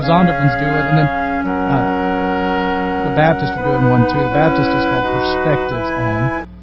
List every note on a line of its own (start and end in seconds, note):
0.00 0.70 C#4
0.00 3.59 C#4
0.00 1.45 G#4
0.00 1.43 F5
0.70 1.42 C#3
1.43 3.57 F#3
1.43 3.56 A#4
1.43 5.72 F#5
3.56 4.28 B3
3.56 4.29 D#4
3.56 6.41 B4
4.28 5.00 C#4
4.28 5.01 E4
5.01 5.70 D#4
5.01 5.71 F#4
5.70 6.41 E4
5.70 6.42 E4
5.70 6.43 G#5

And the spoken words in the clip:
Zondervan's do it, and then uh, the Baptists are doing one too. The Baptist is called Perspectives on.